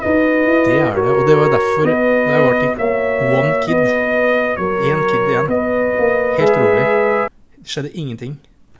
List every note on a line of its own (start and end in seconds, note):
0.00 0.46 D#4
0.00 6.39 F#4
0.00 0.93 B4
0.00 0.91 D#5
0.46 0.91 E4
0.93 1.83 F#4
0.93 1.83 A#4
0.93 1.84 C#5
1.83 2.74 B3
1.83 2.74 B4
1.83 2.75 D#5
2.77 3.68 A#3
2.77 3.68 C#5
2.77 3.67 E5
3.67 4.58 B3
3.67 4.59 B4
3.67 4.56 D#5
4.56 5.47 F#3
4.56 5.49 A#4
4.56 5.47 C#5
5.47 5.93 B3
5.47 7.28 B4
5.47 6.38 D#5
5.98 6.37 A#3
6.37 7.28 G#3
6.37 7.28 G#4
6.37 7.28 E5